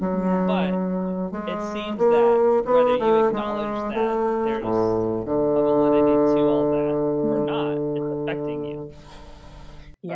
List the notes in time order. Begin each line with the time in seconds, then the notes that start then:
0.00 F#3
1.31 G#3
1.97 A#3
2.64 B3
2.99 A3
3.31 G#3
3.94 A3
4.60 A2
5.25 D3